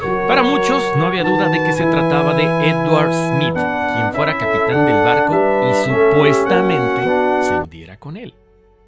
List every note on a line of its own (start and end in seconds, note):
0.00 1.18 F#3
0.00 1.78 F#4
0.00 1.17 A#4
0.00 1.18 C#5
1.17 1.77 D#3
1.17 4.41 B4
1.17 1.75 A5
1.75 3.54 E3
1.75 3.54 E4
1.75 3.52 G#5
3.54 4.13 B3
3.54 4.13 D4
3.54 4.13 F#5
4.13 4.72 C#4
4.13 4.72 E4
4.13 4.70 E5
4.41 5.29 A4
4.70 5.30 D4
4.70 5.88 D4
4.70 5.29 F#5
5.30 5.89 G3
5.30 5.88 B4
5.30 6.45 E5
5.88 6.46 A3
5.88 7.05 C#4
5.88 6.17 A4
6.19 6.48 G4
6.45 7.03 A#3
6.45 7.65 F#4
6.45 7.62 F#5
7.03 7.62 B3
7.03 7.65 D4